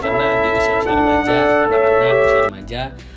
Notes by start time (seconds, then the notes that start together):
0.00 C#4 E4 A4 E5
0.85 D4 F#5
1.26 A4 D5
1.67 A3 C#5 E5
2.08 G4